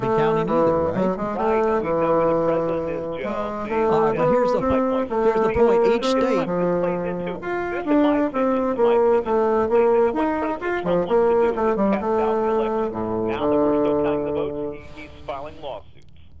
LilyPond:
\new Staff \with { instrumentName = "bassoon" } { \time 4/4 \tempo 4 = 130 a4 e4 fis8 gis8 a4 | e2. gis4 | a4 b4 c'4 a4 | ais4 c'4 f2 |
f'4 d'4 c'4 ais4 | a4 ais4 dis'4 f'8 f8 | ais4 a8 g8 a2 | a,4 d2. | }